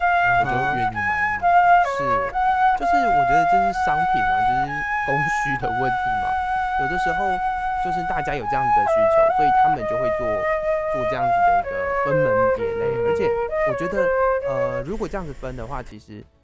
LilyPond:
\new Staff \with { instrumentName = "flute" } { \time 4/4 \tempo 4 = 129 f''4 fis''4 gis''4 f''4 | cis''4 fis''4 f''2 | fis''2 gis''2 | fis''1~ |
fis''2 gis''4 e''4 | fis''4 dis''2. | f''4 cis''4 c''4 ais'4~ | ais'4 dis''8 cis''8 c''4 cis''4 | }